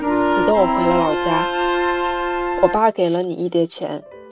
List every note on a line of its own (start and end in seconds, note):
0.00 0.53 D4
0.00 0.53 A#4
0.00 1.07 A#5
0.06 0.53 F4
0.53 1.06 C4
0.53 1.05 E4
0.53 2.77 C5
1.05 2.76 F4
1.05 2.78 F4
1.05 2.78 A5